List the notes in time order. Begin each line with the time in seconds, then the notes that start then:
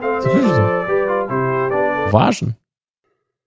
0.00 A3 C4 C5 F5
0.21 G3 E5
0.42 F3 A4 D5
0.87 G3 G4 B4
1.07 F4
1.28 C3 E4 G4 C5
1.70 B3 D4 D5
1.94 A4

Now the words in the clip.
So bin ich so. Denn?